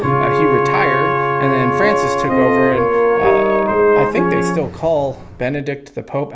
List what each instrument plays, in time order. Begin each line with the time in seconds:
0.00 tuba C#3, trombone F4, horn G#4, trumpet C#5
1.82 tuba C#4
2.28 tuba C4, horn A4, trumpet D#5
2.74 tuba A#3, horn A#4, trumpet C#5
3.22 tuba G3, trombone D#4
3.66 tuba G#3, horn G#4, trumpet C5
4.13 tuba F3, trombone C#4, trumpet C#5